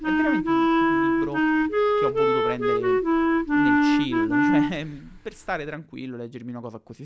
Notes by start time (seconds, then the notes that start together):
0.00 D#4
0.43 E4
1.29 D#4
1.69 G#4
2.12 A4
2.59 G#4
2.80 F#4
3.01 E4
3.45 D4
4.08 E4
4.27 D4